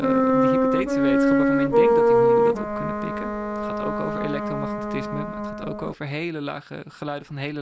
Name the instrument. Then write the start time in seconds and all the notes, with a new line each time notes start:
bassoon
0.00 C4
0.85 C#4
1.71 A#3
2.54 G#3